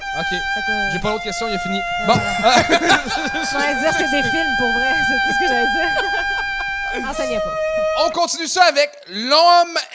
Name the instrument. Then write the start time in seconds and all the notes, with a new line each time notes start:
violin
0.00 G5
1.03 F5
3.05 G5
7.12 D#5